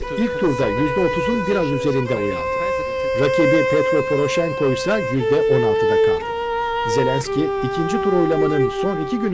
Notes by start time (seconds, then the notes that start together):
0.01 B4
2.05 C5
5.19 A4
6.21 A#4
7.24 G4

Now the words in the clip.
ilk turda %30'un biraz üzerinde oy aldı. Rakibi Petro Poroshenko ise %16'da kaldı. Zelenski ikinci tur oylamanın son iki gün